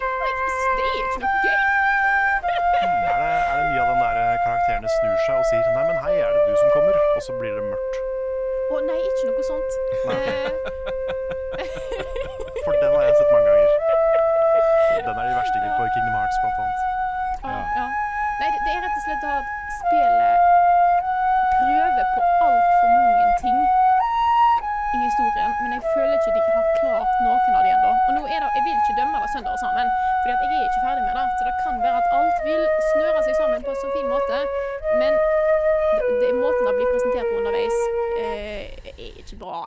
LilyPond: \new Staff \with { instrumentName = "flute" } { \time 4/4 \tempo 4 = 50 c''4 g''4 f''2 | e''4 d''4 c''2~ | c''2~ c''8 d''4 e''8~ | e''8 fis''2 gis''4.~ |
gis''8 f''4 fis''4 f''4 fis''8 | ais''8 gis''4 e''4 fis''4 gis''8~ | gis''8 fis''2 f''8 dis''4 | cis''4 dis''4 b'4 ais'4 | }